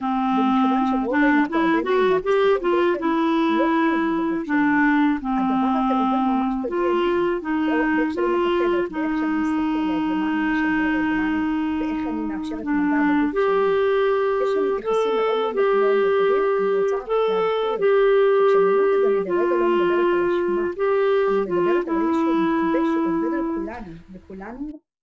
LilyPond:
\new Staff \with { instrumentName = "clarinet" } { \time 4/4 \tempo 4 = 81 c'4. d'8 e'8 fis'8 g'8 f'8 | e'2 d'4 c'4~ | c'4 f'4 dis'4 f'4 | dis'1~ |
dis'4 d'4 g'2 | a'4 g'2 a'4 | g'2 f'2 | g'4 f'8 e'2~ e'8 | }